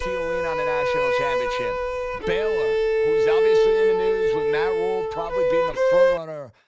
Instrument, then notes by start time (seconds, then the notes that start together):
violin
0.00 B4
2.21 A4
5.29 B4
5.75 C5